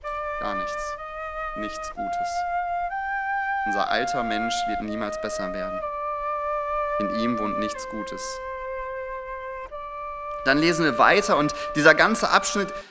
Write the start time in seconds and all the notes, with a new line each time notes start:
0.03 D5
0.96 D#5
1.96 F5
2.89 G5
3.85 F5
4.83 D#5
5.81 D5
7.74 C5
9.70 D5